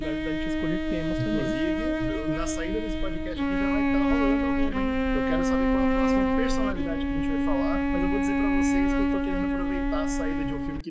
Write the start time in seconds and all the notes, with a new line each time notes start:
0.00 D#4
3.36 C#4
4.72 C4
6.75 C#4